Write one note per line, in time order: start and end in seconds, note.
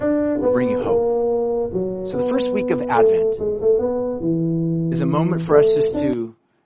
0.00 0.40 D4
0.41 0.84 B3
0.85 1.69 A#3
1.72 2.13 F#3
2.13 2.94 B3
2.94 3.36 A3
3.39 3.60 G#3
3.61 3.78 A3
3.78 4.20 B3
4.20 5.47 E3
5.49 5.92 A3
5.93 6.13 D4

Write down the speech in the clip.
will bring you hope. So the first week of Advent, is a moment for us just to